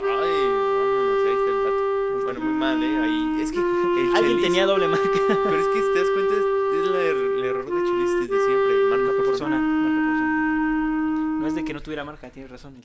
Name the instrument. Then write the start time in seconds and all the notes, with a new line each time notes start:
clarinet
0.00 G4
2.37 D#4
3.52 F4
4.70 G4
7.67 F4
8.28 G4
9.40 D#4